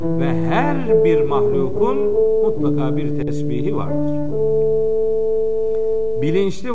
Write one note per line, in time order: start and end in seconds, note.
0.00 0.82 E3
0.86 1.29 A3
1.29 1.50 G#3
1.51 1.72 F#3
1.74 2.12 G#3
2.12 2.55 A3
2.57 3.85 D3
3.86 4.29 D4
4.30 6.42 A3